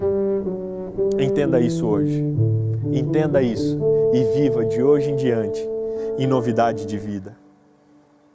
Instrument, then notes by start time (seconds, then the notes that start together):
tuba
0.00 G3
0.44 F#3
0.96 G3
1.42 E3
1.89 D3
2.35 A2
2.82 D3
3.06 E3
3.31 F#3
3.56 D3
3.79 A3